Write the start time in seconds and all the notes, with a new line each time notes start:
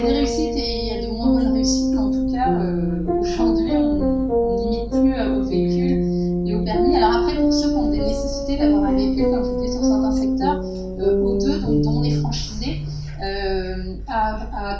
0.00 A#3
1.22 C4
2.44 F3
3.08 F4
3.37 E4
3.68 D4
3.99 C4
4.29 A#3
4.91 C4
5.50 F3
6.73 F4
7.35 D4
7.97 C#4
8.57 D4
8.86 C4
9.19 B3
9.80 C4
10.40 F#3
11.01 G3
11.64 D3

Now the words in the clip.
a des réussites et il y a de moins bonnes réussites, mais en tout cas, aujourd'hui, on n'imite plus aux véhicules et au permis. Alors après, pour ceux qui ont des nécessités d'avoir un véhicule, comme je vous dis sur certains secteurs, O2, donc, dont on est franchisé, a,